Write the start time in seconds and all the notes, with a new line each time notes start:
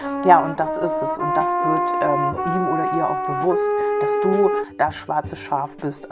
0.00 C#4
0.63 D#4
1.19 F4
2.36 F#4
3.49 G#4